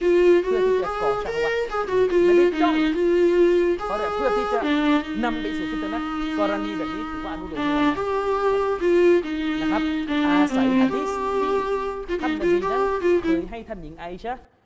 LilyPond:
\new Staff \with { instrumentName = "viola" } { \time 4/4 \tempo 4 = 143 f'4 fis'4 gis'4 ais'4 | gis'8 fis'8 f'4 dis'4 f'4~ | f'4 gis'2 d'4 | dis'1~ |
dis'2 d'4 g'4~ | g'4 f'4 dis'2 | d'4 c'4 g'2~ | g'8. f'16 dis'8 f'8 g'4 f'8 e'8 | }